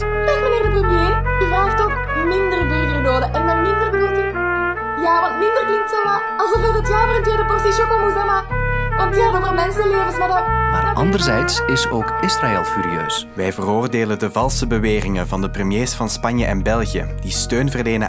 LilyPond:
\new Staff \with { instrumentName = "trumpet" } { \time 4/4 \tempo 4 = 145 gis'2 a'4 b'4 | a'8 cis''16 b'16 cis''8 b'2~ b'8 | a'4. g'4 f'4 a'8~ | a'1~ |
a'8 b'4 a'2~ a'8~ | a'8 b'4 a'8 g'8 fis'4 gis'8 | a'8 b'8 a'4. g'8 f'4 | ais'4 a'2. | }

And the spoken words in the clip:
Dag meneer de premier, u vraagt ook minder burgerdoden. En met minder bedoelt u? Ja, want minder klinkt zo wat alsof dat het ja voor een tweede portie choco moest, maar... Want ja, over mensenlevens, maar dat... Maar anderzijds is ook Israël furieus. Wij veroordelen de valse beweringen van de premiers van Spanje en België, die steun verlenen